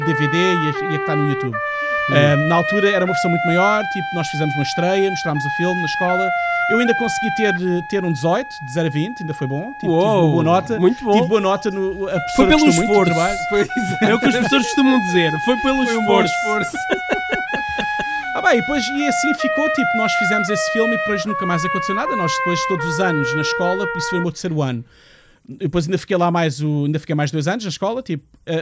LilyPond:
\new Staff \with { instrumentName = "trumpet" } { \time 4/4 \tempo 4 = 79 a'4 g'4 d''4 dis''4 | f''4 g''2 gis''4 | f''4 g''4 gis''2~ | gis''1 |
f''2 fis''4 gis''4~ | gis''4 f''4 fis''4 gis''4 | fis''4 f''8 dis''8 f''4 dis''4 | cis''4 c''4 ais'2 | }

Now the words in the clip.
DVD e a, e a que está no YouTube. Uhum. Um, na altura era uma versão muito maior, tipo, nós fizemos uma estreia, mostrámos o filme na escola. Eu ainda consegui ter, ter um 18, de 0 a 20, ainda foi bom. Tipo, Uou, tive uma boa nota. Muito bom. Tive boa nota no. A foi pelo esforço. Foi, é o que as pessoas costumam dizer. Foi pelo foi esforço. Um esforço. Ah, bem, e depois, e assim ficou, tipo, nós fizemos esse filme e depois nunca mais aconteceu nada. Nós depois, todos os anos, na escola, isso foi o meu terceiro ano, depois ainda fiquei lá mais o, ainda fiquei mais dois anos na escola, tipo, uh,